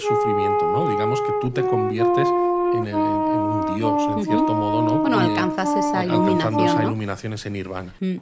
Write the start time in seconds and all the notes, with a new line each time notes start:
0.00 G#4
1.51 F#4
1.93 F4
2.88 D#4
3.78 D4
4.23 D#4
5.58 D4
6.05 D#4
6.49 D4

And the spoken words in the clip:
sufrimiento, ¿no? Digamos que tú te conviertes en, el- en- en un dios, en cierto modo, ¿no? Bueno, Y, eh, alcanzas esa Alcanzando iluminación, esa ¿no? iluminación, ese nirvana. Mm.